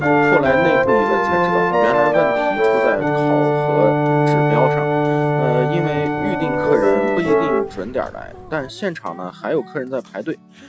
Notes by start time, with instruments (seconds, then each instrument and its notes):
0.00 tuba D4, trombone D4, horn A4, trumpet F5
0.41 tuba C4, trombone E4, horn C5, trumpet G5
0.62 tuba A#3
0.85 tuba A3, trombone F4, trumpet A5
1.06 tuba G3, horn A#4
1.29 tuba F3, horn C5
1.49 horn A4
1.70 tuba A#3, horn D5, trumpet A#5
1.94 trumpet A5
2.13 trombone E4, trumpet G5
2.36 trombone D4
2.56 tuba A3, trombone E4, horn C#5
2.98 tuba D3, trombone D4, horn A4, trumpet F#5
5.95 tuba D4
6.19 tuba C#4
6.39 tuba B3, horn B4
6.64 tuba A3
6.80 tuba G3, trumpet E5
7.23 tuba A3, trombone C#4, horn A4
7.48 horn G4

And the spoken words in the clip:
后来内部一问才知道，原来问题出在考核指标上。呃，因为预定客人不一定准点来，但现场呢还有客人在排队，